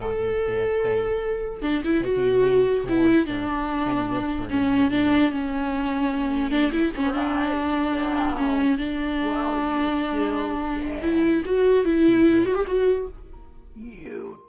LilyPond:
\new Staff \with { instrumentName = "viola" } { \time 4/4 \tempo 4 = 147 a'1 | d'8 e'8 fis'2 e'4 | d'2. cis'4 | d'4 cis'2. |
d'8 e'8 cis'8 d'2~ d'8~ | d'8 cis'4 d'2~ d'8~ | d'2. e'4 | fis'4 e'4. fis'16 g'16 fis'4 | }